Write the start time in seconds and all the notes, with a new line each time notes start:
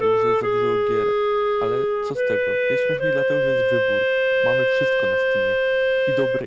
0.00 A4
0.42 G#4
2.14 B4
2.99 C5